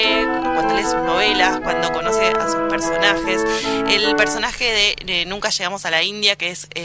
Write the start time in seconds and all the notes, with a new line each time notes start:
0.00 C4 E4 A4 E5
0.25 F#5
0.41 B3 B4 G5
0.61 A3 C5
0.80 B3 A4 F#5
1.02 C5
1.22 B2 D#4 B4
1.40 A4
1.60 E3 B3 G#4 E5
2.02 A3 E4 A4
2.40 G#3 E4 B4
2.79 E3 G#4 E5
3.22 A3 A4 C#5
3.58 A2 C#4 E4 A4
4.01 D3 D4 F#4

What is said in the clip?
lee, cuando lee sus novelas, cuando conoce a sus personajes. El personaje de, Nunca llegamos a la India, que es